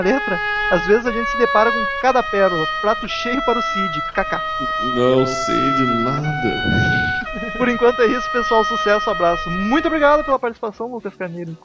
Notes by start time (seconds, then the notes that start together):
0.00 G#4
1.04 C#5
2.04 D#5
3.08 E5
4.14 D#5
5.17 E5
6.23 F#5
7.24 D#5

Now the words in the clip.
letra? Às vezes a gente se depara com cada pérola. Prato cheio para o Cid. KK. Não sei de nada. Por enquanto é isso, pessoal. Sucesso, abraço. Muito obrigado pela participação, Lucas Carneiro.